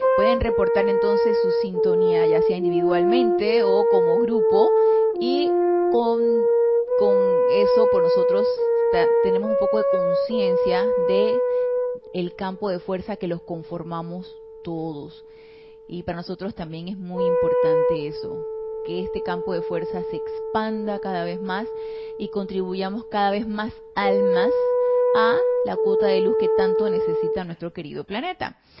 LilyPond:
\new Staff \with { instrumentName = "horn" } { \time 4/4 \tempo 4 = 70 c''8 ais'4. a'4 f'4 | ais'4 a'4 f'4 ais'4 | b'2 ais'4 cis''4 | b'2 a'2~ |
a'1 | b'4 a'2.~ | a'1 | b'2 a'2 | }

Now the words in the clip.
pueden reportar entonces su sintonía, ya sea individualmente o como grupo. Y con, con eso, por nosotros tenemos un poco de conciencia de el campo de fuerza que los conformamos todos. Y para nosotros también es muy importante eso, que este campo de fuerza se expanda cada vez más y contribuyamos cada vez más almas a la cuota de luz que tanto necesita nuestro querido planeta.